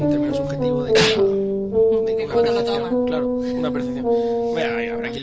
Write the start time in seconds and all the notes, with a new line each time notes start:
0.00 D4
0.30 C#4
0.58 B3
0.88 A3
1.15 G3
1.72 A3
2.32 A#3
2.89 B3
4.03 A#3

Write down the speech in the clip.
un término subjetivo de cada... De De una cómo te lo percepción, tomas. claro, una percepción. Bueno, habrá quien